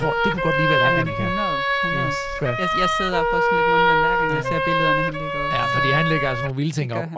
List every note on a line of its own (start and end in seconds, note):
0.00 0.34 A#4
0.37 1.05 C5
1.05 2.41 C#5
2.44 3.11 D#5
3.11 4.43 A#4
4.43 5.12 C5
5.13 6.49 C#5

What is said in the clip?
tror, det kunne godt lige være dig, Jamen, Annika. 100. 100. Yes. Ja. Jeg, jeg sidder og får sådan lidt mundvand hver gang, jeg Ja. ser billederne, han ligger op. Ja, fordi han lægger altså nogle vilde ting op, han.